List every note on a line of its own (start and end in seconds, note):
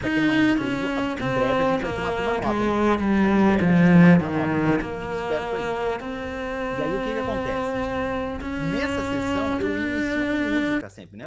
0.02 0.57 D#4
0.57 1.17 C#4
1.20 1.80 C4
1.82 2.42 A#3
2.43 2.98 G#3
2.98 3.58 G3
3.61 4.20 F3
4.20 4.80 D#3
4.81 6.00 A#3
6.00 8.40 C4
8.40 9.60 C#4
9.61 10.81 D4